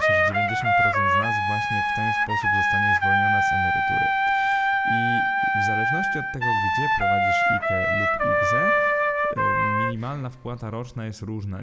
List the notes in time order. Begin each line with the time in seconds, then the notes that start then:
0.00 D#5
0.33 F5
0.48 F#5
0.64 F5
0.93 C#5
1.23 G#5
2.28 A#5
2.42 G#5
3.00 G5
6.40 A5
7.00 F5
7.61 E5
8.18 D5
9.36 C5